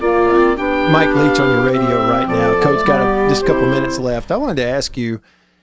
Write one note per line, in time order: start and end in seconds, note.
0.00 0.57 A#3
0.00 0.30 A#3
0.00 0.56 F4
0.00 0.57 D5
0.30 0.56 C4
0.56 1.73 B3
0.56 1.70 D4
0.56 2.27 G4
0.56 1.14 G5
1.14 1.71 F5
1.70 2.56 C4
1.70 2.26 C4
1.70 2.28 E5
2.26 2.83 F3
2.26 2.85 A4
2.26 3.41 D5
2.56 2.70 B3
2.71 2.84 A3
2.83 3.40 G3
2.83 3.41 B3
2.83 3.99 G4
3.41 4.01 C3
3.41 4.01 E4
3.41 3.98 C5